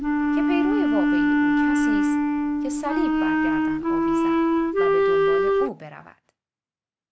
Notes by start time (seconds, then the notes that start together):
0.00 D4
2.85 D#4
3.81 E4
4.73 G4